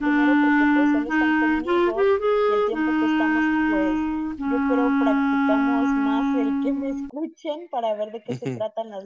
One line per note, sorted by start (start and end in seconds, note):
0.00 1.06 D4
1.06 1.61 D#4
1.64 1.91 F4
1.94 2.19 G4
2.19 2.71 G#4
2.71 4.35 D#4
4.38 7.10 C#4